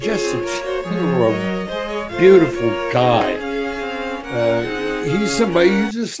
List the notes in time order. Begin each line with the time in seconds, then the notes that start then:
0.00 C#4 F4 G#4 C#5
0.21 C4
0.43 A#3 A#4
0.62 F#4 C5
0.83 F3 G#4 C#5
1.24 F#3 A#4 D#5
1.67 G#3 G#4 C5
1.88 C#5
2.08 A3 F4 C5 F5
2.54 A#3 A#4 C#5
2.94 C4 D#4 G#4 D#5
3.38 C#4 F5
3.80 C4
4.20 A#3 A#4 F#5
4.62 C4 D#4 G#4
5.05 C#4 F5
5.48 A#3 A#4 F#5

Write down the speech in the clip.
just a, a beautiful guy. Uh, he's somebody you just